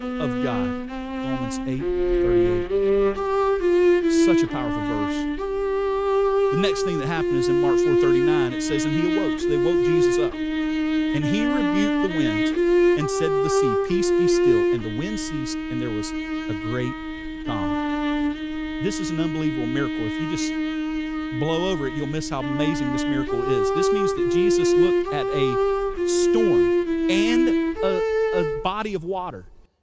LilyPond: \new Staff \with { instrumentName = "viola" } { \time 4/4 \tempo 4 = 67 b4 c'4 f4 g8 g'8 | f'8 e'8 d'4 g'2 | f'4. dis'4 f'4 dis'8~ | dis'8 d'4 dis'8 f'8 g'4 f'8~ |
f'8 dis'2. d'8~ | d'8 dis'2.~ dis'8~ | dis'4 d'4 g'4 f'4 | g'4 f'4 e'4 a'4 | }